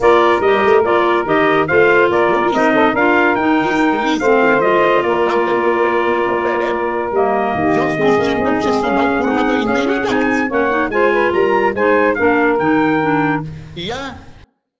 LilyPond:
<<
  \new Staff \with { instrumentName = "trumpet" } { \time 4/4 \tempo 4 = 143 d''4 dis''4 d''4 dis''4 | f''4 d''4 dis''4 f''4 | g''2 f''4 dis''4 | d''1~ |
d''4 dis''2.~ | dis''4 f''4 fis''4 f''8 fis''8 | gis''4 fis''4 gis''4 ais''4 | gis''4 f''4 g''2 | }
  \new Staff \with { instrumentName = "saxophone" } { \time 4/4 ais'1 | c''4 ais'4. a'8 ais'4~ | ais'2 c''2 | ais'1~ |
ais'2 g'4 gis'4~ | gis'1~ | gis'4 cis''4 c''8 b'8 ais'4 | c''4 ais'2. | }
  \new Staff \with { instrumentName = "clarinet" } { \time 4/4 f'4 g'4 f'4 g'4 | f'2 dis'4 f'4 | dis'2 c'4 f'4~ | f'1~ |
f'4 ais2 c'8 cis'8 | dis'8 c'8 cis'4 dis'4 cis'4 | dis'4 cis'8 dis'8 f'2 | dis'4 d'4 dis'4 d'4 | }
  \new Staff \with { instrumentName = "tuba" } { \time 4/4 ais4 g8 a8 ais4 dis4 | a4 ais4 c'4 d'4 | dis'2 a2 | ais1~ |
ais4 g4 dis4 gis8 ais8 | c'8 gis8 cis'4 c'4 cis'4 | c'4 ais4 gis4 g4 | gis4 ais4 dis2 | }
>>